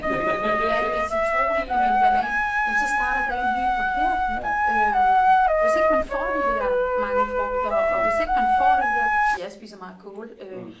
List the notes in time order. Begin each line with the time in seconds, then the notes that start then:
0.01 D#5
1.09 E5
1.67 F#5
2.21 G#5
3.30 F#5
4.43 G#5
4.92 F#5
5.47 D#5
6.09 C#5
6.60 B4
7.70 E5
8.26 F#5
8.80 G#5